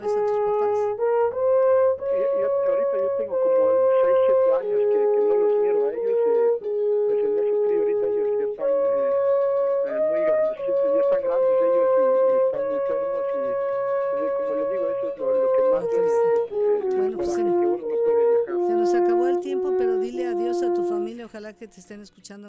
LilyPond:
\new Staff \with { instrumentName = "horn" } { \time 4/4 \tempo 4 = 91 gis'4. ais'8 c''4 cis''4~ | cis''4 c''2 gis'4~ | gis'4 ais'4 gis'2~ | gis'4 cis''2 dis''4 |
cis''4 c''2 cis''4~ | cis''2. c''4 | ais'4 gis'8 fis'8 f'4 ais'4 | f'4. fis'4 f'4. | }